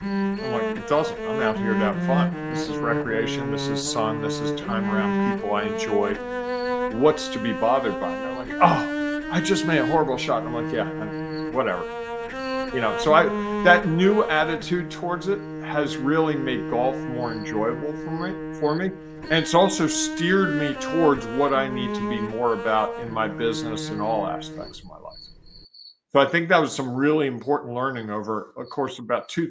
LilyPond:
\new Staff \with { instrumentName = "cello" } { \time 4/4 \tempo 4 = 78 g8 a8 ais8 a8 g8 f8 dis8 d8 | cis4 d4 g4 a4 | b4 c'2 d'4 | dis'4 dis2 ais4 |
c'8 ais8 gis4 ais4 dis4~ | dis1~ | dis4 dis'4. d'8 c'8 ais8 | gis4 ais4 dis2 | }